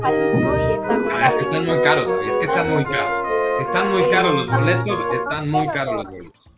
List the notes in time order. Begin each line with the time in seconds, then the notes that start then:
0.00 D#3 A#3 G4 D#5
0.42 G3 D#4 A#4
0.82 G#3 G#4 B4
1.06 E4
1.22 A#3 D#4 F#4 C#5
1.43 C#4
1.64 B3 D#5
2.03 F#3 A#3 C#5
2.25 G#3 B3
2.45 A#3 C#4 A#4 F#5
2.65 C4 D#4
2.84 C#4 F4 G#4 F5
3.08 A#4
3.23 A3 C5 D#5
3.65 A#3 A#4 C#5
4.07 F3 A4 C5
4.46 A#2 C#4 F4 A#4
4.87 A#3 F4 A#4 C#5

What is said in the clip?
Jalisco y es la misma. Ah, es que están muy caros, ¿sabías? Es que están muy caros. Están muy caros los boletos, están muy caros los boletos.